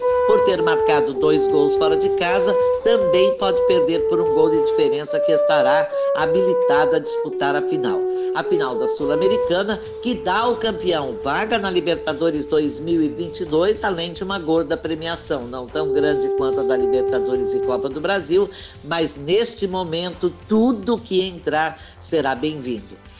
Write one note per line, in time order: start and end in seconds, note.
0.00 0.55 B4
0.55 1.11 A4
1.13 2.25 G4
2.25 2.81 B4
2.81 3.37 C5
3.37 3.90 B4
3.90 5.02 A4
5.06 5.89 D5
5.89 6.17 C#5
6.17 7.01 B4
7.02 7.27 A#4
7.27 8.40 F#4
8.41 8.69 G#4
8.71 8.99 A4
8.99 9.54 B4
9.54 15.71 A4
15.73 17.97 G4